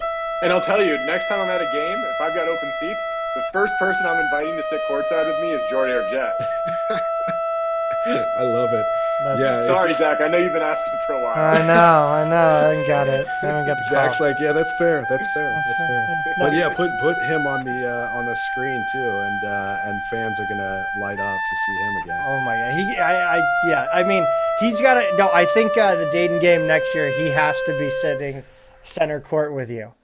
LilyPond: \new Staff \with { instrumentName = "clarinet" } { \time 4/4 \tempo 4 = 68 e''1 | fis''4 dis''2 e''4~ | e''1~ | e''2 c''4 fis''4~ |
fis''4 g''2 fis''4 | g''1 | a''4 g''4 f''4 e''4 | d''2 c''2 | }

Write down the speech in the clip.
And I'll tell you, next time I'm at a game, if I've got open seats, the first person I'm inviting to sit courtside with me is Jordair Jett. I love it. That's yeah. Sorry, Zach. I know you've been asking for a while. I know. I know. I haven't got it. I haven't got the. Zach's call. like, yeah, that's fair. That's fair. That's, that's fair. fair. Yeah. But yeah, put put him on the uh, on the screen too, and uh, and fans are gonna light up to see him again. Oh my god. He. I. I. Yeah. I mean, he's got to. No, I think uh, the Dayton game next year, he has to be sitting center court with you.